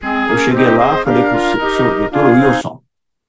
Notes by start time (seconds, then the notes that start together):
0.01 G#3 C4 G#4
0.27 A#3 C#4
0.50 C4 D#4 G4 D#5
0.78 G#4 C5
1.04 D4 G4 A#4 F5
1.30 F4
1.57 D#4 G4 D#5
2.10 D4 F4 G#4 F5
2.37 C4 D#4